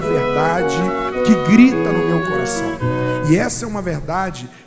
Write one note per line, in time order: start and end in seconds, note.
0.00 0.57 G#3
0.00 0.56 B3
0.00 0.57 B4
0.00 0.56 E5
0.56 1.12 A#3
0.56 1.12 C#4
0.56 1.70 F#4
0.56 0.83 F#5
0.86 1.11 E5
1.11 2.23 B3
1.11 1.69 B3
1.11 1.67 D#5
1.70 2.23 E3
1.70 2.22 G#4
1.70 2.79 C#5
2.22 2.78 F#3
2.22 2.79 A#3
2.22 2.50 F#4
2.54 2.79 E4
2.79 3.36 B2
2.79 3.35 F#3
2.79 3.35 D#4
2.79 3.34 B4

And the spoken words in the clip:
verdade que grita no meu coração. E essa é uma verdade